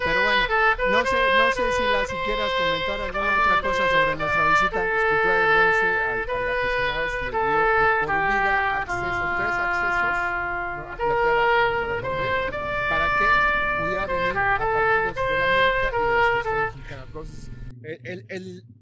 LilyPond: \new Staff \with { instrumentName = "oboe" } { \time 4/4 \tempo 4 = 115 b'4 a'8 b'8 c''4 b'4 | c''2 d''4 c''4 | d''4 a'2. | b'2 a'4. g'8~ |
g'4 f'2.~ | f'4 ais'2 c''4 | d''2. c''8 g'8 | a'4 c''4. ais'4 a'8 | }